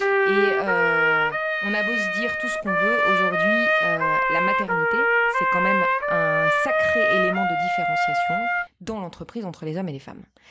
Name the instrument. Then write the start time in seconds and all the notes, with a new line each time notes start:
trumpet
0.00 G4
0.67 A#4
1.31 D#5
2.65 D5
3.32 D#5
3.99 C5
4.68 A#4
5.33 C5
6.01 D5
6.67 D#5
7.34 F5